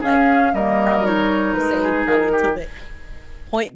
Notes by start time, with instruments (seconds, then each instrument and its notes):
0.00 bassoon C#4, clarinet C#4, oboe G#4, flute F5
0.53 bassoon G3, clarinet A#3, oboe A#4, flute D#5
1.04 clarinet D#4, flute C#5
1.53 bassoon G#3, flute B4
1.82 oboe G#4
2.06 bassoon D#3, flute A#4
2.31 oboe G4